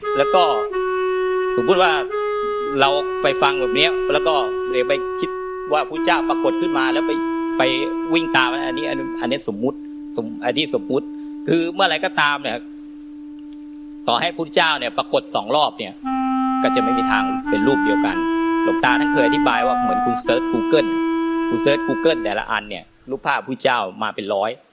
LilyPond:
\new Staff \with { instrumentName = "clarinet" } { \time 4/4 \tempo 4 = 86 gis'4 fis'2 gis'4 | fis'1~ | fis'8 e'2.~ e'8~ | e'4. d'2~ d'8~ |
d'1~ | d'2. c'4~ | c'4 d'4 e'4 d'4 | b4 e'2. | }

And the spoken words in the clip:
แล้วก็สมมุติว่าเราไปฟังแบบนี้แล้วก็เดี๋ยวไปคิดว่าพระเจ้าปรากฏขึ้นมาแล้วไปไปวิ่งตามอันนี้อันนี้สมมุติสมอันนี้สมมุติคือเมื่อไรก็ตามเนี่ยต่อให้พระเจ้าเนี่ย ปรากฏสองรอบเนี่ยก็จะไม่มีทางเป็นรูปเดียวกัน หลวงตาท่านเคยอธิบายว่าเหมือนคุณเซิร์ช Google คุณ search Google แต่ละอันเนี่ย รูปภาพพระเจ้ามาเป็นร้อย